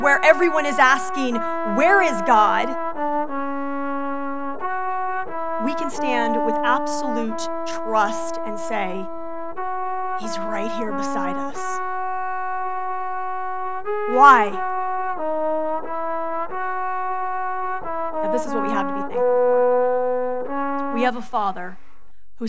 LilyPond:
\new Staff \with { instrumentName = "trombone" } { \time 4/4 \tempo 4 = 91 fis'2 e'2~ | e'8 d'8 cis'2 fis'4 | e'4 d'2 e'4~ | e'2~ e'8 fis'4 e'8~ |
e'8 cis'4 fis'2~ fis'8~ | fis'4 gis'4 fis'4 dis'4 | e'4 fis'2 e'8 dis'8 | cis'4 b2 cis'4 | }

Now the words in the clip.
where everyone is asking, Where is God? we can stand with absolute trust and say, He's right here beside us. Why? Now, this is what we have to be thankful for. We have a Father who